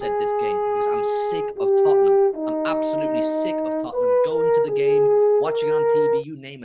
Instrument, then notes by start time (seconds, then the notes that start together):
horn
0.00 G#4
1.56 G4
2.33 D#4
3.92 B4
4.30 A#4
4.67 G#4
5.45 A#4